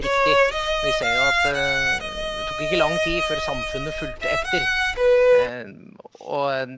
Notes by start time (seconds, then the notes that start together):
0.02 C#5
0.51 D#5
1.02 F5
1.54 F#5
2.00 D#5
4.21 E5
4.44 F#5
4.96 B4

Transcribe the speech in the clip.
riktig. Vi ser jo at det tok ikke lang tid før samfunnet fulgte etter. Og